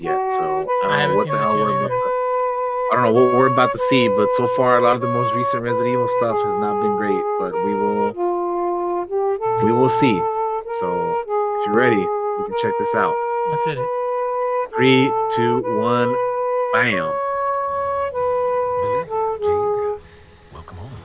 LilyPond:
\new Staff \with { instrumentName = "saxophone" } { \time 4/4 \tempo 4 = 96 fis'4 b'4 cis''4 b'4~ | b'4 cis''4 b'2 | cis''4 b'4 gis'2 | ais'4 f'4. g'8 a'4~ |
a'4 ais'4 gis'2 | ais'2 b'4. a'8~ | a'4 b'2 cis''4~ | cis''4 b'4. a'8 gis'4 | }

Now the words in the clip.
yet, so I I don't know what the hell we're about to, I don't know what we're about to see, but so far a lot of the most recent Resident Evil stuff has not been great, but we will we will see. So if you're ready, we can check this out. Let's hit it. Three, two, one, bam. Billy, Jade, welcome home.